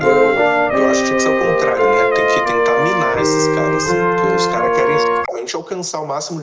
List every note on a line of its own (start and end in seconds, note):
0.00 0.35 A3
0.00 0.35 C4
0.00 0.35 C5
0.00 0.70 F5
0.35 0.70 A#3
0.35 0.72 D4
0.35 1.05 D5
0.70 1.41 C4
0.70 1.76 G4
0.70 1.74 D#5
1.09 2.46 C5
1.43 1.75 A#3
1.75 2.44 A3
1.75 3.16 F4
1.75 2.11 F5
2.11 2.45 D#5
2.44 3.13 A#3
2.44 3.84 A#4
2.44 3.15 D5
3.14 3.83 D#3
3.14 3.86 G4
3.14 4.55 C5
3.84 4.55 F3
3.84 5.25 F4
3.84 4.53 A4
4.55 5.24 A#3
4.55 5.25 A#4
4.55 5.25 C#5